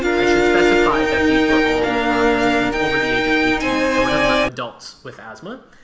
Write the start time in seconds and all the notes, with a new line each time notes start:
0.00 D4 F4 A#4 F5
0.92 D#4 G5
1.82 A#3 D4 F5
2.72 D#4 G5
3.60 C4 C5 G#5
4.07 D5